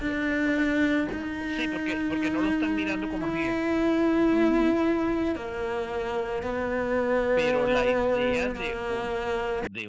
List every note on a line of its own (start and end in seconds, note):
0.00 1.07 D4
1.12 3.21 D#4
3.21 5.35 E4
5.35 6.42 A#3
6.42 8.55 B3
8.55 9.62 A#3